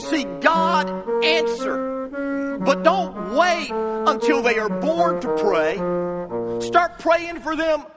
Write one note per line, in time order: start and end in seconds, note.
0.00 0.52 C#3
0.53 1.05 F#3
1.05 1.57 A#3
1.57 2.09 C4
2.11 2.59 C#4
2.59 3.11 F#3
3.14 3.66 G#3
3.67 4.19 A3
4.19 4.43 A#3
4.43 4.68 G#3
4.68 4.94 F#3
4.96 5.22 F3
5.23 5.75 D#3
5.76 6.28 F3
6.28 6.81 A#2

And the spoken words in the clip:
see God answer. But don't wait until they are born to pray. Start praying for them